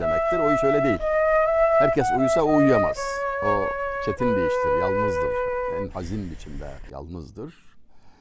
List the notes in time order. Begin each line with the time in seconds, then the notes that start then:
0.00 E5
0.99 D#5
1.46 E5
1.98 F#5
2.17 E5
2.45 D#5
2.95 C#5
4.18 B4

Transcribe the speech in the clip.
demektir. O iş öyle değil. Herkes uyusa o uyuyamaz. O çetin bir iştir, yalnızdır. En hazin biçimde yalnızdır.